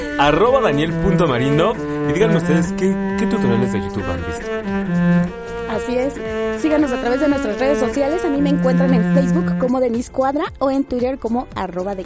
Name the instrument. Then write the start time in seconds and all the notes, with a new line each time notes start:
cello
0.00 D4
0.45 A3
0.89 E3
1.30 A3
1.76 D3
2.19 E3
2.41 F3
2.66 G3
4.00 C4
4.18 A#3
4.42 A3
4.64 G3
4.86 F3
5.27 A#3
6.17 A3
6.60 A#3
6.84 C4
7.06 C#4
7.50 A3
7.94 A#3
8.38 F3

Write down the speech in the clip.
arroba daniel.marino y díganme ustedes qué, qué tutoriales de YouTube han visto. Así es. Síganos a través de nuestras redes sociales. A mí me encuentran en Facebook como Denise Cuadra o en Twitter como arroba de